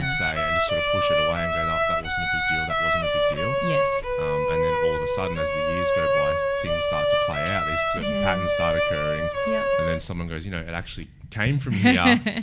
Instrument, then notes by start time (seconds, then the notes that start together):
violin
0.00 F#5
0.35 E5
0.68 D5
1.35 E5
2.04 F#5
2.69 E5
3.02 D5
3.35 C#5
4.03 B4
5.35 C#5
6.66 D5
7.33 E5
8.02 D5
9.33 C#5